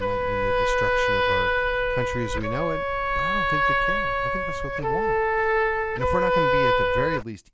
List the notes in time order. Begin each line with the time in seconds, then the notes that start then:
0.00 B4
2.42 C#5
4.82 A4
5.99 B4